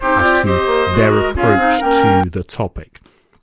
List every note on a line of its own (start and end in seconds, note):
0.00 0.66 C4
0.00 0.20 D#4
0.00 0.45 G4
0.00 0.22 C5
0.20 0.42 F4
0.20 0.44 D5
0.43 0.88 G4
0.43 1.10 C5
0.43 1.35 D#5
0.66 0.89 A#3
0.89 1.35 G#3
0.89 1.33 F#4
1.10 1.33 A#4
1.33 1.56 C#4
1.33 1.56 F4
1.33 1.78 G#4
1.33 1.81 F5
1.56 1.79 C4
1.56 1.79 D#4
1.78 2.23 A#3
1.78 2.23 C#4
1.78 2.23 A#4
1.78 2.23 G5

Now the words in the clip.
as to their approach to the topic.